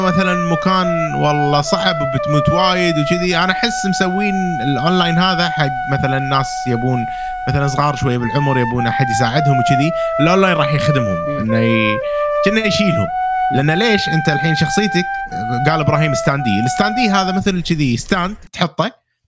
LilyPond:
\new Staff \with { instrumentName = "flute" } { \time 4/4 \tempo 4 = 110 d''4. e''8 fis''4 e''4 | d''4 e''4 fis''2~ | fis''1~ | fis''2. a''4 |
g''4 f''4 e''4 d''4~ | d''4 c''4 d''4 e''4 | fis''4 g''2. | fis''4 e''4 fis''2 | }